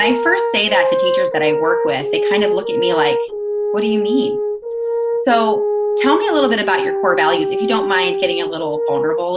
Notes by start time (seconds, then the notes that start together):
0.00 A#4
0.67 C5
1.31 A#4
1.98 G#4
2.61 A#4
3.28 G#4
4.62 A#4
5.27 G#4
6.58 G4
8.59 A#4